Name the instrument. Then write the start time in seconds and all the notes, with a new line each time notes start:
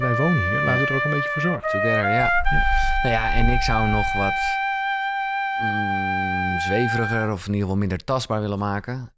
trumpet
0.00 D5
1.62 D#5
2.02 F5
2.44 G5